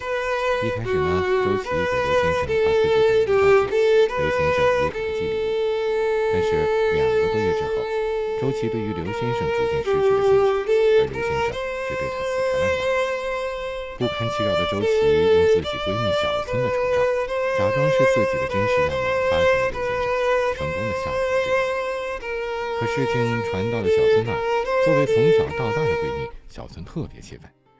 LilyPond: \new Staff \with { instrumentName = "violin" } { \time 4/4 \tempo 4 = 73 b'4 fis'4 b'4 a'4 | g'8 a'8 b'4 a'2~ | a'2. ais'4 | g'4 a'8 ais'8 c''2~ |
c''4 d''4 a'4 d''4 | b'4 c''4. b'8 c''4 | b'4 c''2 ais'4~ | ais'4 a'8 ais'8 c''8 a'8 ais'4 | }